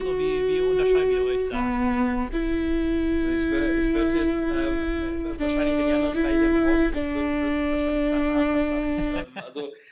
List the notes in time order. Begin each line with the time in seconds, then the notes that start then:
0.00 F#4
1.52 B3
2.32 E4
5.38 D4
6.15 E4
6.94 D4